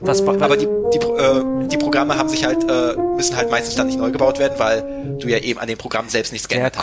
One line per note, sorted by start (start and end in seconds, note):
0.02 0.42 G3
0.42 0.83 G#3
0.83 1.25 A#3
1.26 1.68 C4
1.68 2.10 D4
2.11 2.51 D#4
2.51 2.93 E4
2.96 3.37 F4
3.37 3.75 A#3
3.75 4.17 C4
4.19 5.03 C#4
5.03 5.45 C#3